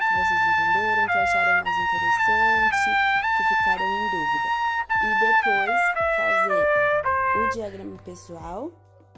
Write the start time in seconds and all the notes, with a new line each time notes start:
0.00 A5
1.08 F5
1.65 A#5
2.18 A5
2.71 G5
3.22 A5
3.77 A#5
4.88 A5
5.42 G5
5.67 F5
5.95 E5
6.49 D5
7.04 C5